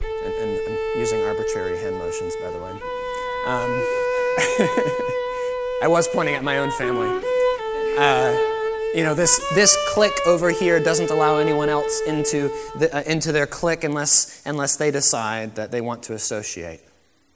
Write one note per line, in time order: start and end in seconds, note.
0.02 2.80 A4
2.80 6.40 B4
6.43 6.81 A#4
6.81 7.21 F#4
7.21 7.57 B4
7.57 9.17 A4
9.21 9.39 B4
9.39 9.59 C#5
9.60 9.98 D5
9.98 10.38 C#5
10.43 12.83 A4